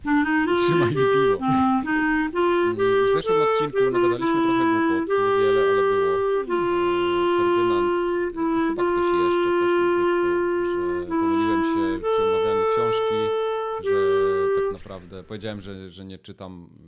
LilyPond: \new Staff \with { instrumentName = "clarinet" } { \time 4/4 \tempo 4 = 130 d'8 dis'8 f'4 g'4 c'4 | dis'4 f'4 g'4 a'4 | g'8 f'8 e'2 g'4~ | g'2 f'2~ |
f'2 e'4 f'4~ | f'1 | e'2 a'2~ | a'2 g'2 | }